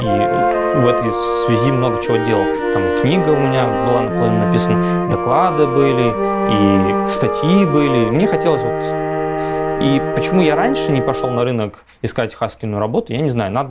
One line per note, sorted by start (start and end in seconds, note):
0.00 1.03 A3
0.00 2.06 F4
0.00 1.02 C5
0.00 0.52 F5
0.52 1.02 D#5
1.02 2.04 A#3
1.02 4.07 A#4
1.02 2.04 D5
2.04 2.55 D#4
2.04 2.56 G4
2.04 3.07 A#4
2.56 3.08 D4
2.56 3.07 F4
3.07 4.08 C4
3.07 4.09 G4
3.07 5.07 D#5
4.07 5.09 F3
4.07 6.12 F4
4.07 5.09 A4
5.07 6.13 A#3
5.07 11.43 A#4
5.07 8.12 D5
6.13 7.15 G3
6.13 7.15 G4
7.16 8.16 A#3
7.16 7.64 G#4
7.64 8.14 F4
8.16 11.43 D#3
8.16 11.43 G4
8.16 11.43 D#5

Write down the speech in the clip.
И в этой связи много чего делал. Там и книга у меня была наполовину написана, доклады были, и статьи были. Мне хотелось вот... И почему я раньше не пошел на рынок искать хаскельную работу, я не знаю, надо